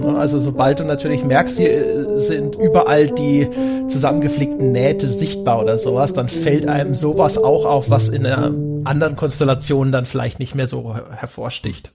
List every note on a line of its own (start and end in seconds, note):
0.00 0.50 D4
0.55 1.05 C#4
1.05 1.55 B3
1.56 2.03 A3
2.03 2.54 G#3
2.57 3.08 A3
3.08 3.55 B3
3.55 4.05 C4
4.07 4.57 D4
4.57 5.58 G3
5.58 5.82 A3
5.82 6.07 G3
6.07 6.31 F#3
6.31 6.57 E3
6.59 6.82 D3
6.82 7.07 F#3
7.12 7.33 G3
7.33 7.83 A3
7.86 8.34 A2
8.34 8.84 D3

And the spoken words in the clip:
Ne? Also sobald du natürlich merkst, hier äh, sind überall die zusammengeflickten Nähte sichtbar oder sowas, dann fällt einem sowas auch auf, was in der anderen Konstellationen dann vielleicht nicht mehr so hervorsticht.